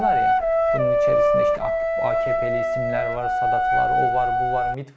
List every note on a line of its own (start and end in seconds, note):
0.00 0.39 F#5
0.40 0.78 E5
0.78 1.57 D5
1.59 3.17 E5
3.17 4.74 F#5